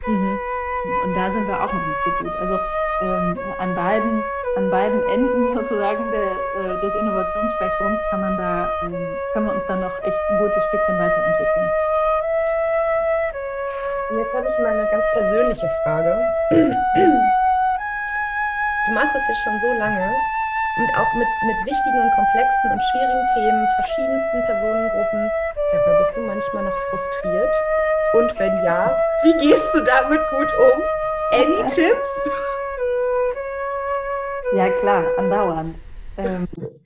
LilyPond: \new Staff \with { instrumentName = "flute" } { \time 4/4 \tempo 4 = 54 b'4. cis''8 dis''4 cis''4 | b'4 cis''4 dis''2 | cis''4 dis''2 e''4 | cis''4 dis''4 e''4 fis''4 |
gis''2 a''4. g''8~ | g''8 fis''4 e''4. d''8 cis''8~ | cis''8 dis''4 e''4 dis''4.~ | dis''8 cis''4 b'8 cis''4 b'4 | }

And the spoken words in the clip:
Mhm. Und da sind wir auch noch nicht so gut. Also ähm, an beiden an beiden Enden sozusagen der, äh, des Innovationsspektrums kann man da, ähm, können wir uns dann noch echt ein gutes Stückchen weiterentwickeln. Jetzt habe ich mal eine ganz persönliche Frage. Du machst das jetzt schon so lange, mit, auch mit, mit wichtigen und komplexen und schwierigen Themen, verschiedensten Personengruppen. Sag mal, bist du manchmal noch frustriert? Und wenn ja, wie gehst du damit gut um? Any Tipps? Ja, klar, andauernd. Ähm,